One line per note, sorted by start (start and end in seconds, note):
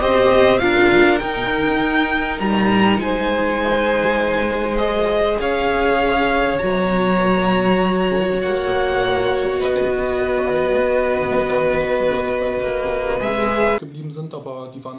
0.00 0.61 C4
0.00 0.59 G4
0.00 0.61 C5
0.00 0.57 D#5
0.57 1.21 D4
0.57 1.19 F4
0.57 3.02 A#4
0.57 1.17 F5
1.19 4.78 D#4
1.19 2.40 D#4
1.19 2.39 G5
2.39 2.98 G3
2.39 2.99 A#5
2.98 5.38 G#3
2.98 5.41 C5
2.98 4.76 G#5
4.76 6.58 G#4
4.76 5.36 D#5
5.39 6.59 C#4
5.39 9.60 C#5
5.39 6.58 F5
6.58 8.42 F#3
6.58 13.19 F#4
6.58 8.38 A#5
8.42 9.61 A#3
8.42 9.61 F#5
9.60 12.60 B3
9.60 13.78 B4
9.60 13.20 D#5
12.60 13.20 A#3
13.19 13.78 G#3
13.19 13.78 G#4
13.19 13.78 E5